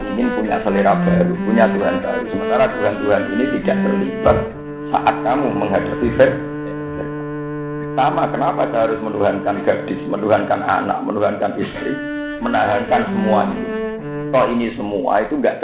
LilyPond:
\new Staff \with { instrumentName = "cello" } { \time 4/4 \tempo 4 = 133 c'8 b8 a8 g8 f4 g4 | c'8 b8 a4 b8 cis'8 d'4 | g4 a4 d2~ | d1~ |
d1~ | d1~ | d2 d'4. cis'8 | b8 a8 g4 a4 d4 | }